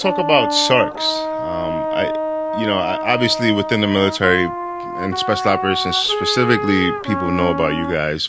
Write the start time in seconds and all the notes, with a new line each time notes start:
0.00 D4
0.95 D#4
4.21 F4
5.11 F#4
6.08 G#4
7.02 C#4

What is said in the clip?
talk about SARCs. Um, I, you know, I, obviously within the military and special operations specifically, people know about you guys,